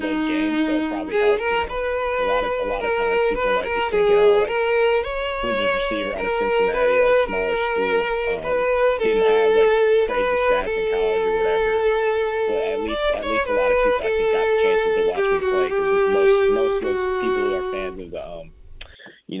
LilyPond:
\new Staff \with { instrumentName = "violin" } { \time 4/4 \tempo 4 = 107 dis'2 gis'8 ais'8 b'4~ | b'4 ais'4 b'8 ais'8 gis'4 | ais'4 cis''2 ais'4 | b'4 ais'2 b'4 |
a'2 b'4 a'4~ | a'2. d''8 cis''8 | b'4 a'2 g'8 fis'8 | g'2 fis'2 | }